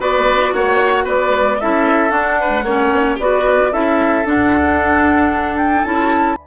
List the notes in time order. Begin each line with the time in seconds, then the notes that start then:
0.00 B3 F#4 B4 D5
0.53 A#3 C#5 F#5
1.04 B3 B4 D5
1.60 C#4 E4 A4 E5
2.10 D4 F#5
2.40 B4
2.63 A#3 C#4 C#5
3.19 B3 F#4 B4 D5
3.71 C#4 E4 A4 E5
4.24 D4 F#5
5.57 G5
5.84 C#4 E4 A5